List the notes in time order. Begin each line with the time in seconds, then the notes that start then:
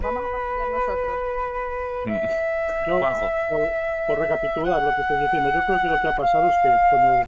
0.01 B4
2.07 E5
4.64 F#5
6.21 F5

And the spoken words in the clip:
vamos a pastillar nosotros. Juanjo. Por, recapitular lo que estáis diciendo, yo creo que lo que ha pasado es que cuando